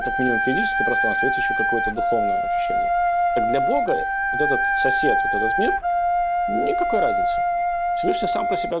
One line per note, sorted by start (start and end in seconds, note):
0.00 1.94 G5
1.95 3.86 F5
3.86 5.79 G5
5.82 8.71 F5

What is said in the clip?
как минимум физическое пространство, это еще какое-то духовное ощущение. Так для Бога вот этот сосед, вот этот мир, никакой разницы. Всевышний сам про себя